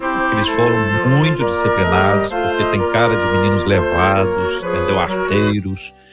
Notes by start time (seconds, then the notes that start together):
0.00 C4 E4 G4 C5
0.46 A3 A4
0.90 F3 F4
1.38 A#3 A#4 D5
1.82 A3 G4 D#5
2.05 G3
2.29 A3 F4 C5 F5
2.57 D#5
2.75 A#3 A#4 D5
3.69 A3 C5
4.14 A#3 A#4 C#5
4.37 F#4
4.61 F3 G#4 B4
5.06 F#3 F#4 A#4
5.27 G#3 B4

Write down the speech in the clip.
que eles foram muito disciplinados, porque tem cara de meninos levados, entendeu? Arteiros,